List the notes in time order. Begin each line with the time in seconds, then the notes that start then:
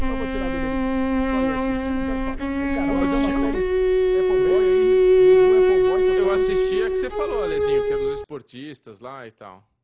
0.00 C4
2.39 C#4
3.53 F#4
7.10 G#4